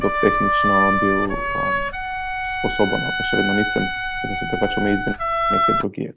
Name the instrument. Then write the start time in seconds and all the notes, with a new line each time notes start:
oboe
0.00 D5
1.28 C#5
1.92 F#5
5.18 E5